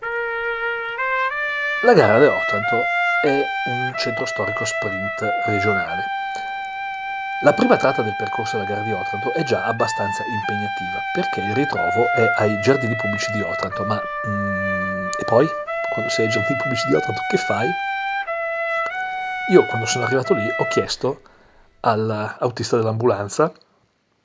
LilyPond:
\new Staff \with { instrumentName = "trumpet" } { \time 4/4 \tempo 4 = 92 ais'4. c''8 d''4 e''4 | f''4 g''4 e''2 | f''4 g''2.~ | g''2. a''4 |
g''2 f''4 e''4~ | e''4 d''2. | e''2 fis''4 g''4 | e''4 fis''2 e''4 | }